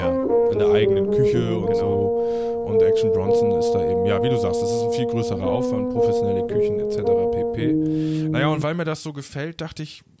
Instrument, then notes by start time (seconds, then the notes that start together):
tuba
0.01 C4
0.28 A#3
0.54 G#3
0.82 G3
1.06 G#3
1.34 F3
1.63 A#3
2.70 A3
3.25 A#3
5.42 B3
5.94 A#3
6.49 G#3
7.03 A#3
7.57 D#3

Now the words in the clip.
Ja. In der eigenen Küche und Genau. so. Und Action Bronson ist da eben, ja, wie du sagst, es ist ein viel größerer Aufwand, professionelle Küchen etc. pp. Naja, und weil mir das so gefällt, dachte ich,